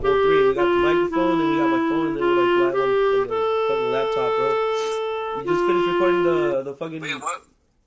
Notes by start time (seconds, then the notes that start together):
0.02 G4
0.55 F4
1.09 E4
2.18 F4
2.72 G4
3.28 A4
5.44 F4